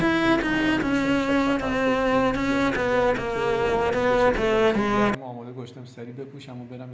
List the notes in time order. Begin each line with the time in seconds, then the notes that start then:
0.00 E4
0.41 D#4
0.81 C#4
1.60 C4
2.34 C#4
2.75 B3
3.17 A#3
3.93 B3
4.37 A3
4.74 G#3